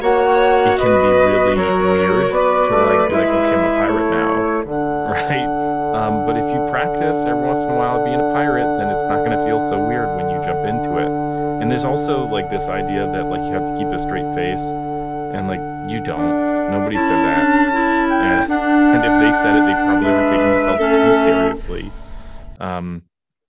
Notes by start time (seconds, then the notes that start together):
0.00 A#3 F#4 C#5 F#5
0.77 B3 B4 D#5
1.54 F#3 A#4 C#5
2.30 B3 B4 D5
2.69 A3
3.08 G#3 E4 E5
3.86 A3 A4 C#5
4.63 D3 D4 F#5
16.15 D4
16.92 C#4 E4 A5
17.31 D4
17.72 E4
18.09 G5
18.47 D4 F#5
20.01 G#3 B4 E5
20.77 A3 C#4 A4